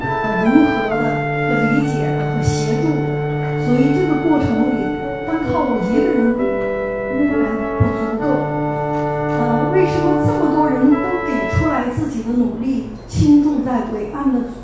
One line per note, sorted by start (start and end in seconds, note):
0.00 0.91 C#3
0.00 0.91 E4
0.00 5.45 A4
0.00 0.45 A5
0.45 0.90 G5
0.90 4.51 D3
0.90 7.27 D4
0.90 1.81 F5
1.83 6.37 F#5
4.51 4.97 D4
5.01 5.44 C#4
5.44 5.89 B3
5.44 7.27 B4
5.91 6.37 A3
6.37 7.28 G3
6.37 8.19 E5
7.27 8.20 A3
7.27 8.17 C#4
7.27 11.82 A4
8.17 10.02 D3
8.17 10.90 D4
8.17 10.91 F#5
10.02 10.92 D4
10.91 11.83 C#4
10.91 11.83 E4
10.91 11.81 E5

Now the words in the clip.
融合的和理解的和协助的，所以这个过程里单靠我一个人仍然不足够。嗯，为什么这么多人都给出来自己的努力倾注在伟岸的